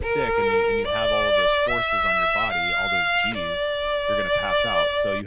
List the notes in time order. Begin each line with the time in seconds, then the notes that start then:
0.02 A#4
0.84 D5
1.67 E5
2.50 F5
3.33 D5